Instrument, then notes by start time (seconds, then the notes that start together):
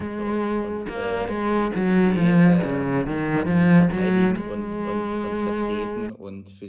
cello
0.00 G#3
0.88 A#3
1.28 G#3
1.75 F#3
2.16 F3
2.63 C#3
3.06 D#3
3.45 F3
3.91 F#3
4.36 G#3